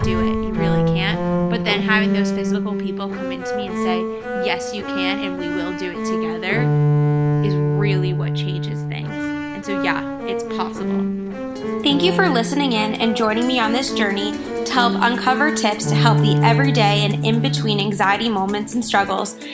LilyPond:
\new Staff \with { instrumentName = "double bass" } { \time 4/4 \tempo 4 = 106 a4 e4 f4 g4~ | g4. c'8 b8 a4 b8~ | b8 cis'4 d'4 a4 d8~ | d1 |
d'4 cis'4 ais8 a8 g4 | c'8 a8 f4. c'8 b8 e'8 | cis'8 a8 d'8 ais8 g4 a4 | d1 | }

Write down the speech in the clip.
do it. You really can't. But then having those physical people come into me and say yes you can and we will do it together is really what changes things. And so yeah it's possible. Thank you for listening in and joining me on this journey to help uncover tips to help the everyday and in between anxiety moments and struggles